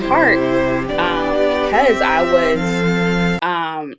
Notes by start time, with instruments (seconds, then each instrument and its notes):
0.00 cello C3, viola E4, violin G4 C5
0.86 cello B3, viola D4, violin D5
1.72 cello C4, viola C4, violin E5
2.54 cello F3, violin A4 F5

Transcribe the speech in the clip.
heart mm-hmm. um, because I was um,